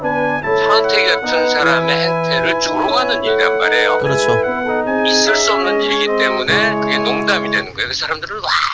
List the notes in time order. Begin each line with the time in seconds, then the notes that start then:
0.00 B3 D4 B4 G#5
0.42 A3 E4 C#5 A5
0.83 F#5
1.22 B3 D#4 B4
1.59 E3 E4 G#5
2.43 E4
2.65 D#4
2.83 C#4 C#5
3.01 B3
3.23 A3 F#5
3.62 D#4 B4
4.04 G#3 E4 G#5
4.25 A3
4.43 B3 F#5
4.64 D#4 A4
4.83 C4 G#4 G#5
5.24 C#4 E5
5.46 C#4
5.64 G#3 D#5
5.87 C#5
6.05 C4 D#5
6.27 F#4
6.46 C#3 G#3 E4 C#5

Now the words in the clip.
차은택 같은 사람의 행태를 조롱하는 일이란 말이에요. 그렇죠. 있을 수 없는 일이기 때문에 그게 농담이 되는 거예요. 그 사람들은 와